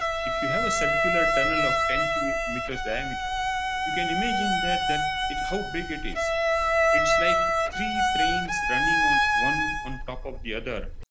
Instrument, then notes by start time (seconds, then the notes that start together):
violin
0.00 E5
2.72 F#5
6.15 E5
7.72 F#5
8.47 G#5